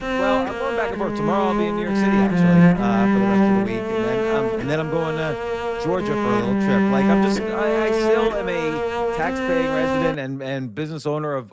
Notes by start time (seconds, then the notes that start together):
0.00 C4
0.47 A#3
0.94 G#3
1.85 G3
2.30 F3
2.76 G3
3.66 A3
4.63 A#3
5.98 G#3
6.43 G3
7.38 A3
8.31 A#3
9.22 C4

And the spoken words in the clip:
Well, I'm going back and forth. Tomorrow I'll be in New York City actually uh, for the rest of the week, and then um, and then I'm going to Georgia for a little trip. Like I'm just, I, I still am a tax-paying resident and and business owner of